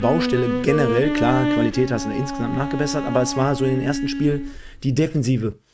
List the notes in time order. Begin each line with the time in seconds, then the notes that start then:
0.00 B3
0.67 A#3
1.01 D4
1.73 C#4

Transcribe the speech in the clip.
Baustelle generell. Klar, Qualität hast du insgesamt nachgebessert, aber es war so in den ersten Spielen die Defensive.